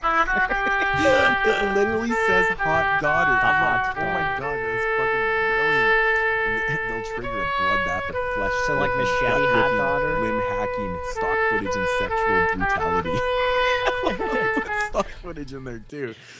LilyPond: \new Staff \with { instrumentName = "oboe" } { \time 4/4 \tempo 4 = 129 e'8 fis'8 g'2.~ | g'8 a'4 g'4 fis'4.~ | fis'8 g'4 a'2~ a'8~ | a'2.~ a'8 cis''8~ |
cis''4. b'2~ b'8~ | b'1 | a'4 b'4 a'4 g'8 a'8 | b'2~ b'8 a'4 gis'8 | }